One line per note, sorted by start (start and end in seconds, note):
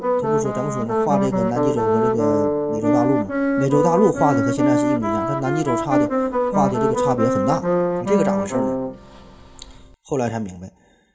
0.00 0.21 B3
0.21 0.42 A3
0.42 0.86 G#3
0.87 1.07 A3
1.07 1.29 G3
1.30 1.52 F#3
1.53 1.75 D3
1.75 2.15 A3
2.15 2.81 D3
2.81 3.24 D4
3.28 3.69 C#4
3.69 4.12 B3
4.13 4.56 C#4
4.56 4.99 D4
5.01 5.42 E4
5.42 5.64 F4
5.64 5.86 E4
5.90 6.08 D4
6.08 6.30 C4
6.30 6.52 B3
6.52 6.72 G3
6.72 6.93 A3
6.93 7.15 B3
7.16 7.60 C4
7.61 8.04 F3
8.04 8.48 G3
8.48 8.92 C3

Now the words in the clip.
他不说，咱们说嘛，画这个南极洲和这个美洲大陆嘛，美洲大陆画的和现在是一模一样，但南极洲差的画的这个差别很大。这个咋回事呢？后来才明白，